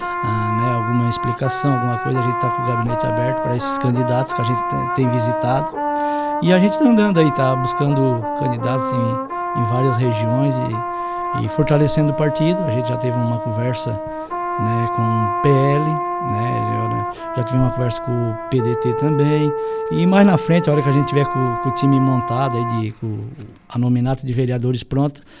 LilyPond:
\new Staff \with { instrumentName = "trombone" } { \time 4/4 \tempo 4 = 84 f'2 fis'4 f'4 | dis'4 cis'8 dis'8 f'4 dis'4 | d'4 dis'4 f'4 dis'8 d'8 | c'4 f'4 dis'4 f'4 |
dis'1 | f'1 | e'2 a'2~ | a'4 f'2. | }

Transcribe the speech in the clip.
ah, né, alguma explicação, alguma coisa, a gente está com o gabinete aberto para esses candidatos que a gente tem visitado. E a gente está andando aí, está buscando candidatos em, em várias regiões e, e fortalecendo o partido. A gente já teve uma conversa né, com o PL, né, já, já tivemos uma conversa com o PDT também. E mais na frente, a hora que a gente tiver com, com o time montado, aí de, com a nominata de vereadores pronta,